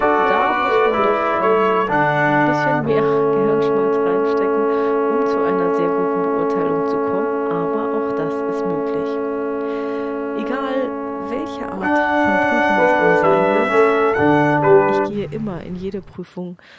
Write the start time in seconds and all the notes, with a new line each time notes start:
0.00 D4 F#4 A4 D5
0.23 C#4
0.47 B3 B4
0.68 A3
0.92 G#3 E4
1.41 A3 A4 C#5
1.88 D3 D4 F#5
2.83 A3 C#4 E5
11.82 D4 F#5
12.27 C#4
12.76 B3 B4
12.99 A3
13.23 G3 E5
13.67 A3 C#4
13.74 A4
14.14 D3 D4 F#5
14.61 G3 G4 B4